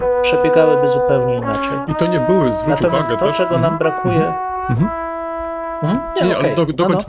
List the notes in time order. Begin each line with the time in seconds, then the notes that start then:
0.00 B3
1.42 C#4
1.88 D#4
2.86 E4
3.81 F#4
4.77 E4